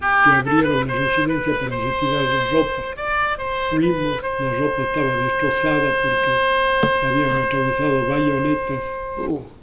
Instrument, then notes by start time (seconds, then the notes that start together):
oboe
0.01 G4
0.45 A4
0.63 B4
0.88 C5
1.28 B4
1.70 C5
2.96 D5
3.37 C5
3.82 B4
4.22 C5